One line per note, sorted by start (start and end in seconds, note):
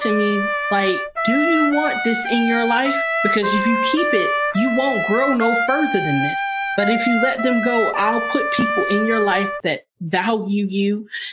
0.00 1.12 D5
1.15 1.71 E5
1.71 2.25 F#5
2.25 2.81 G5
2.84 3.40 E5
3.42 3.96 C5
3.96 4.53 D5
4.54 5.39 E5
5.39 5.68 F5
5.68 6.78 G5
6.78 7.35 F5
7.37 7.93 E5
7.93 9.60 D5